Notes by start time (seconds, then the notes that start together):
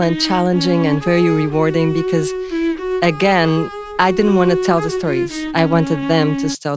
0.00 D#4
0.52 C#4
1.00 G#4
1.52 F#4
2.50 E4
2.78 F#4
3.02 G#4
4.05 F#4
4.77 G#4
4.88 F#4
5.06 F4
5.29 D#4
5.54 C#4